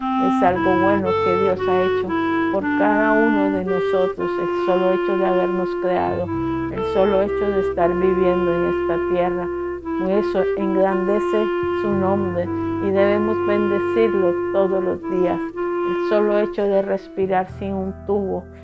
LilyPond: \new Staff \with { instrumentName = "clarinet" } { \time 4/4 \tempo 4 = 116 c'4 e'4 a'4 fis'4 | e'4 d'2 g'4 | f'1 | e'4 a'4 g'4 f'4~ |
f'2. e'8 f'8 | g'8 e'8 f'2. | e'4 f'2.~ | f'4 e'4 f'2 | }